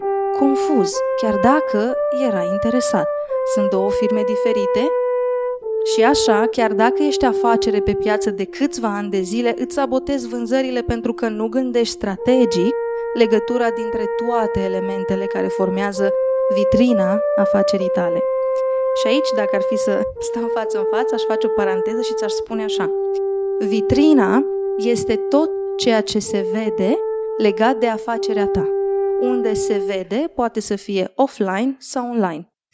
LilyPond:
\new Staff \with { instrumentName = "horn" } { \time 4/4 \tempo 4 = 64 g'4 c''4 d''4. c''8 | b'2 a'4 g'4~ | g'4 f'2.~ | f'4 ais'2.~ |
ais'4 c''4 d''4 c''4~ | c''4. ais'8 a'2 | g'1 | a'2 g'2 | }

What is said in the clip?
confuz, chiar dacă era interesat. Sunt două firme diferite și așa, chiar dacă ești afacere pe piață de câțiva ani de zile, îți sabotezi vânzările pentru că nu gândești strategic legătura dintre toate elementele care formează vitrina afacerii tale. Și aici, dacă ar fi să stau față în față, aș face o paranteză și ți-aș spune așa. Vitrina este tot ceea ce se vede legat de afacerea ta. Unde se vede poate să fie offline sau online.